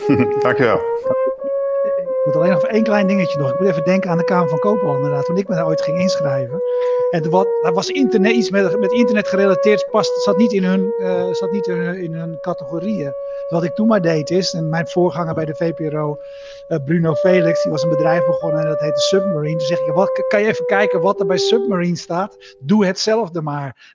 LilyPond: \new Staff \with { instrumentName = "horn" } { \time 4/4 \tempo 4 = 88 gis'4 ais'8 c''8 cis''4 c''4 | cis''2 b'2 | cis''4. b'4 ais'4 fis'8~ | fis'8 b'4 cis''4 b'4 ais'8~ |
ais'4. cis''2~ cis''8~ | cis''1~ | cis''4 d''4 c''4 d''4~ | d''8 c''4. b'4 g'4 | }